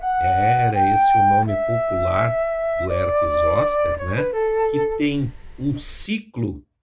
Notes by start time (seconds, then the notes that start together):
0.00 F#5
0.73 G5
1.46 E5
2.88 D5
3.98 C#5
4.15 B4
4.32 A4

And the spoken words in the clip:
era esse o nome popular do herpes zoster, né? Que tem um ciclo